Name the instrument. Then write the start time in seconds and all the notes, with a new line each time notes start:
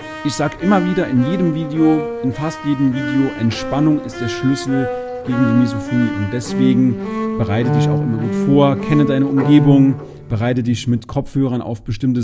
double bass
0.00 D#4
0.59 D4
1.16 C4
1.76 A#3
2.33 D#4
2.93 D4
3.53 C4
4.12 F4
4.67 B3
5.29 C#4
5.86 D4
6.46 G3
7.04 A3
7.63 D3
8.22 G3
8.80 A3
9.42 D3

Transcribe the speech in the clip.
ich sag immer wieder in jedem Video, in fast jedem Video, Entspannung ist der Schlüssel gegen die Misophonie. Und deswegen bereite dich auch immer gut vor, kenne deine Umgebung, bereite dich mit Kopfhörern auf bestimmte